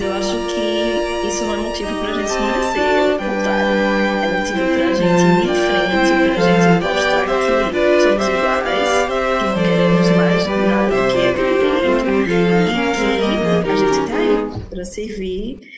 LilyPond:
<<
  \new Staff \with { instrumentName = "violin" } { \time 4/4 \tempo 4 = 132 ais''1~ | ais''4 a''2 g''4~ | g''2. a''4 | g''2 f''4 g''4 |
e''4 d''4 e''4 f''4 | e''4 d''2. | e''8 d''8 c''2 f''4~ | f''4 dis''4 ais'4 gis'4 | }
  \new Staff \with { instrumentName = "violin" } { \time 4/4 d''1 | dis''2 d''4 b'4~ | b'2 c''2 | d''4 c''2 d''4 |
c''4 b'4 c''4 d''4 | c''2. b'4 | c''4 g'4 f'8 g'8 a'4 | ais'4. gis'8 g'4 dis'4 | }
  \new Staff \with { instrumentName = "viola" } { \time 4/4 f'1 | g'2 fis'4 d'4~ | d'2 e'4 f'4~ | f'4 e'4 a'4 g'4~ |
g'4 f'4 g'2~ | g'4 a'2 g'4~ | g'8 f'8 dis'8 d'8 c'4 f'8 dis'8 | cis'8 c'8 ais4 dis'8 cis'8 b4 | }
  \new Staff \with { instrumentName = "cello" } { \time 4/4 ais1 | dis'8 d'8 c'4 d'4 g4~ | g2 c'4 f4 | ais4 c'4 f4 b4 |
c'4 d'4 c'4 b4 | c'4 f2 g4 | c4 c'8 ais8 a8 g8 f4 | ais8 gis8 g8 f8 dis4 gis4 | }
>>